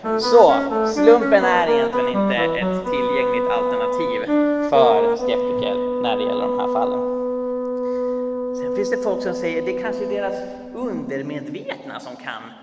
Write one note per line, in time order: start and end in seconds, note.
0.03 0.21 A3
0.21 0.45 B3
0.47 0.69 C#4
0.69 0.93 A3
0.95 1.18 D4
1.18 1.39 C#4
1.39 1.62 B3
1.66 1.90 A#3
1.91 2.12 B3
2.12 2.35 G3
2.35 2.59 E3
2.59 2.83 F#3
2.83 4.25 B3
4.26 4.72 D4
4.72 5.17 A#3
5.17 11.07 B3